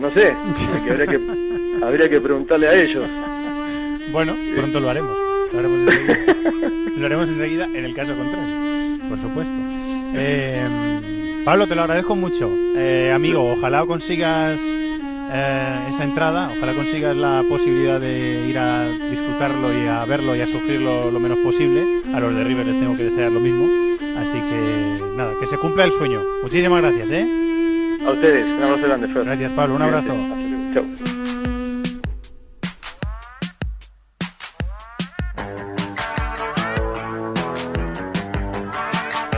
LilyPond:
\new Staff \with { instrumentName = "viola" } { \time 4/4 \tempo 4 = 60 d'4 f'4. dis'8 d'4 | dis'4 g'8 f'8 e'2 | d'4 c'4. d'8 dis'4 | f'2 dis'4 cis'4~ |
cis'8 dis'8 f'4 dis'4 d'4 | dis'4 f'4 c'4 f'4 | d'4 g'4. f'8 e'4 | d'4 c'2 b4 | }